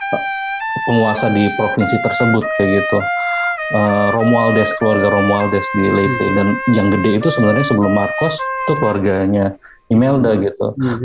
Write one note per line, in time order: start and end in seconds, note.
0.00 0.60 G5
0.60 1.16 A5
1.16 1.76 G5
1.79 2.39 F5
2.41 2.99 D#5
2.99 3.57 F5
3.57 3.87 D#5
3.88 4.18 D5
4.19 4.79 D#5
4.80 5.39 D5
5.39 7.19 C5
7.20 7.80 D5
7.81 8.38 D#5
8.38 8.98 C5